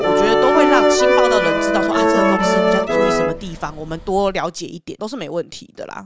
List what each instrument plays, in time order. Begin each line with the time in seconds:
0.00 bassoon D3, horn F#4, trumpet A4, violin D5
0.51 bassoon D4
0.98 bassoon B3, trumpet B4
1.40 bassoon G#3, horn E4
1.91 bassoon A3, trumpet A4, violin C#5
2.13 bassoon G3
2.38 bassoon F#3, horn A3, violin D5
2.86 bassoon E3, horn B3, trumpet G#4, violin E5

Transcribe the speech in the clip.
我觉得都会让新报道人知道说啊，这个公司比较注意什么地方，我们多了解一点都是没问题的啦。